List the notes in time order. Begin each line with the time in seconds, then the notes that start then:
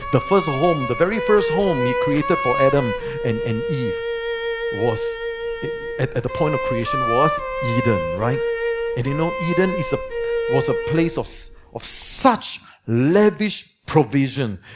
0.00 C#5
1.10 B4
1.38 A#4
1.62 B4
2.20 C#5
2.74 B4
3.00 A#4
6.28 C5
6.85 D5
7.38 C5
8.20 A#4
9.04 C5
10.10 A#4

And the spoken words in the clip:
The first home, the very first home He created for Adam and, and Eve was, at, at the point of creation, was Eden, right? And you know, Eden is a, was a place of, of such lavish provision